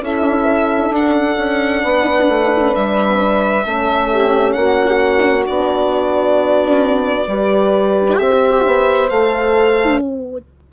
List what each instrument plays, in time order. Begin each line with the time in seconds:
0.00 bassoon C#4, horn E4, saxophone A4, violin E5
0.90 bassoon D4, horn D4, violin F#5
1.37 bassoon C#4
1.83 bassoon B3, saxophone B4
2.27 bassoon A3
2.74 bassoon G3, violin E5
3.64 bassoon A3, horn C#4, saxophone A4
4.10 saxophone G4
4.52 bassoon A#3, saxophone F#4, violin F#5
5.45 bassoon B3, horn D4, violin D5
7.27 bassoon G3, horn G4, saxophone B4
8.18 bassoon C4, saxophone C5, violin E5
8.66 bassoon B3
9.09 bassoon A3, horn A4, violin F5